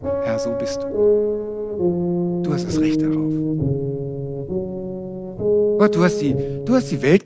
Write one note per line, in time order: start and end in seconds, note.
0.03 0.92 C#4
0.92 1.78 G#3
1.78 2.68 F3
2.69 3.59 D#3
3.60 4.48 C#3
4.48 5.37 F#3
5.38 6.27 G#3
6.28 7.16 C#3